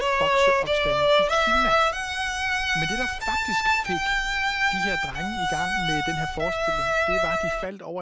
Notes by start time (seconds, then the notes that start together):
0.00 C#5
0.66 D5
1.29 E5
1.92 F#5
3.20 A5
3.84 G5
5.14 F#5
6.39 E5